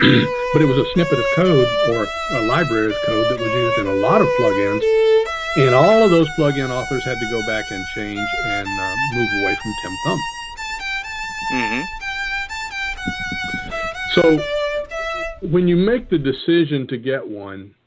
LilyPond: \new Staff \with { instrumentName = "violin" } { \time 4/4 \tempo 4 = 125 b'2 cis''4 d''4 | e''2 d''4 cis''4 | b'2 a'4 e''4~ | e''4 fis''2.~ |
fis''4 f''4 a''4 g''4 | ais''2 a''8 g''8 a''4~ | a''4 g''4 a''8 g''8 fis''4~ | fis''8 e''8 fis''4 d''4 e''4 | }